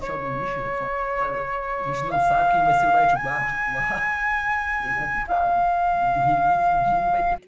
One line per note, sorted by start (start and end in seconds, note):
0.00 2.11 C#5
2.11 3.15 F5
3.15 5.25 G#5
5.27 7.37 F5